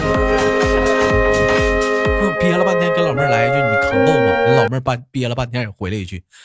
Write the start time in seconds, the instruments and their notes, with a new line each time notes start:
0.00 tuba G#3, trombone C4, horn G#4, trumpet D#5
2.35 trombone G#4, horn C5
3.12 tuba C#4, horn C#5, trumpet F5
3.90 tuba C4, trombone A#4, trumpet G5
4.28 tuba A#3